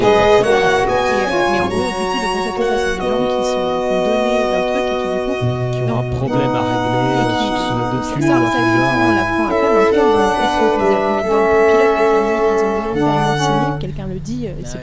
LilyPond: <<
  \new Staff \with { instrumentName = "violin" } { \time 4/4 \tempo 4 = 139 dis''4 fis''4 gis''2 | ais''2 fis''4 dis''4~ | dis''1~ | dis''2~ dis''8 fis''4.~ |
fis''2. gis''4~ | gis''2 e''4 fis''4~ | fis''4 e''2.~ | e''2 fis''2 | }
  \new Staff \with { instrumentName = "viola" } { \time 4/4 b'4 cis''4 dis''4 cis''4~ | cis''2. b'4~ | b'1~ | b'1~ |
b'1~ | b'2 a'2 | b'2 a'2~ | a'1 | }
  \new Staff \with { instrumentName = "saxophone" } { \time 4/4 gis'4 fis'2 f'4 | fis'1~ | fis'1~ | fis'2~ fis'8 dis'4.~ |
dis'2. e'4~ | e'2. d'4~ | d'2 cis'2~ | cis'2 d'4 cis'4 | }
  \new Staff \with { instrumentName = "tuba" } { \time 4/4 gis4 ais4 b4 cis'4 | fis2 ais4 b4~ | b1~ | b8 b,2 b4.~ |
b2. e'4~ | e'2 cis'4 d'8 cis'8 | b8 a8 g4 a2~ | a2 d2 | }
>>